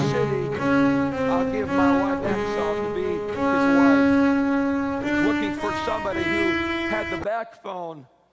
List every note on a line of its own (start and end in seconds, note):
0.00 0.56 G#3
0.58 1.12 C#4
1.12 1.67 C4
1.67 2.22 C#4
2.25 3.35 G#3
3.35 5.02 C#4
5.03 5.57 D4
5.57 6.10 D#4
6.10 7.21 E4